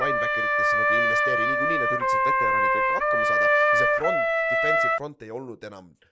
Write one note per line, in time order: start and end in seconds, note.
0.00 2.00 D5
2.00 3.00 C5
3.00 4.00 D5
4.03 4.98 E5